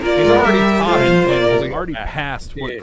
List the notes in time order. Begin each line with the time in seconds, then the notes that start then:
0.00 A#3 F4 A#4 D5
0.22 G#3
0.42 G3 G4 E5
0.85 A3 F4 C5 F5
1.06 F3
1.24 A#3 D5
1.44 A#4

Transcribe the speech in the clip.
He's Uh, already topped and and has already Mack passed what.